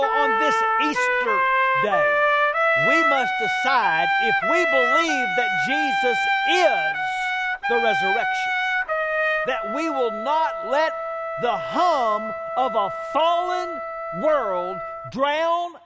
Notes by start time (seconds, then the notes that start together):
0.01 A4
0.94 B4
1.26 C5
1.90 D5
2.53 E5
3.16 F#5
3.81 G5
4.41 E5
5.07 F#5
5.69 G5
6.93 F#5
7.62 G5
8.20 F#5
8.88 D#5
9.46 E5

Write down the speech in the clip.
on this Easter day, we must decide if we believe that Jesus is the resurrection, that we will not let the hum of a fallen world drown